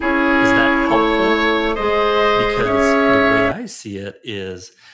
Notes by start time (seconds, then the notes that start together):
0.00 C#4 E4 G#4 C#5
0.88 A3 C#5
1.74 G#3 G#4 C5 D#5
2.64 C#4 C#5 E5